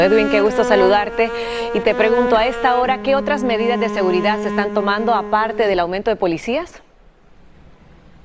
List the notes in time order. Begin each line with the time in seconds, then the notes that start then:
0.00 C#4
0.46 B3
0.93 A#3
1.87 B3
2.37 A#3
2.86 G#3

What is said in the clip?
Edwin, qué gusto saludarte. Y te pregunto, a esta hora, ¿qué otras medidas de seguridad se están tomando aparte del aumento de policías?